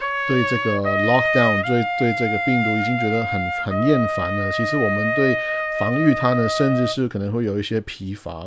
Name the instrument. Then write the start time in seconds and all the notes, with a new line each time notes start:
trumpet
0.00 C#5
0.84 D#5
1.63 F5
3.69 D#5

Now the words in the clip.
对这个 lockdown，对对这个病毒已经觉得很很厌烦了。其实我们对防御它呢，甚至是可能会有一些疲乏。